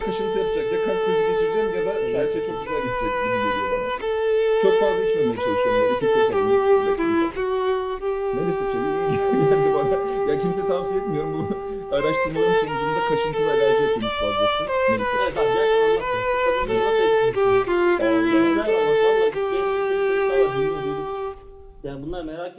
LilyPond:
\new Staff \with { instrumentName = "violin" } { \time 4/4 \tempo 4 = 90 a'1 | b'2 a'2 | b'4 a'8 g'4 e'8 fis'4 | g'1~ |
g'2 c''8 a'8 ais'4 | a'4 d''4 c''8 b'8 a'4 | b'4 a'4 g'8 f'8 e'4 | a'4 g'2. | }